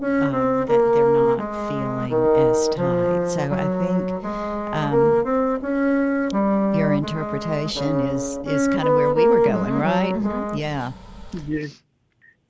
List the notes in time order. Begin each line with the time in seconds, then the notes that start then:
0.00 C#4
0.31 C4
0.67 A#3
1.37 G#3
2.09 D#3
2.76 F3
3.49 F#3
4.22 G#3
4.90 A#3
5.23 C4
5.61 C#4
6.31 G3
7.00 G#3
7.74 C#3
8.44 C#4
8.80 B3
9.14 A#3
9.50 G#3
9.82 F#3
10.23 G#3